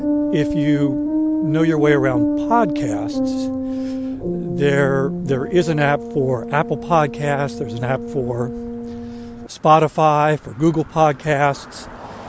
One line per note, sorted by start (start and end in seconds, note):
0.00 1.05 D4
1.05 2.10 D#4
2.11 3.12 D4
3.12 4.17 C4
4.23 5.25 F3
5.25 9.46 A#3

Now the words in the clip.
if you know your way around podcasts, there there is an app for Apple Podcasts. There's an app for Spotify, for Google Podcasts,